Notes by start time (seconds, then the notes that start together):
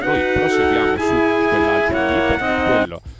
0.00 D#4 F#4 B4 F#5
0.50 A4
0.96 E4 G#4 G#5
1.90 A#3 C#5 F#5
2.39 C4 D#4 D#5